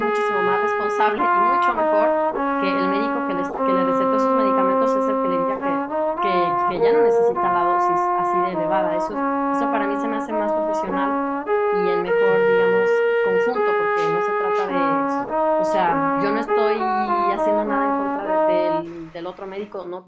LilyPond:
\new Staff \with { instrumentName = "trombone" } { \time 4/4 \tempo 4 = 102 gis'2 f'4 dis'4 | cis'2 c'2~ | c'4. cis'8 dis'8 f'4 ais8~ | ais8 f'2 dis'4 cis'8~ |
cis'4. dis'4 cis'4 gis'8~ | gis'8 ais'2~ ais'8 gis'4~ | gis'4 cis'4 dis'4 cis'4 | gis'8 fis'8 f'8 dis'8 cis'4 dis'4 | }